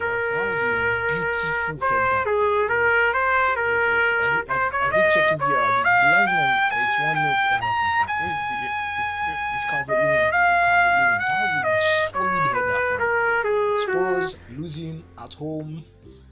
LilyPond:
\new Staff \with { instrumentName = "trumpet" } { \time 4/4 \tempo 4 = 134 ais'1 | c''4 gis'4 ais'4 c''4 | ais'2 c''8 cis''8 dis''4 | cis''4 f''4 g''4 gis''4 |
g''4 ais''4 gis''2~ | gis''2 dis''4 f''4~ | f''4 fis''4 dis''4 cis''4 | b'4 ais'4 gis'4 fis'4 | }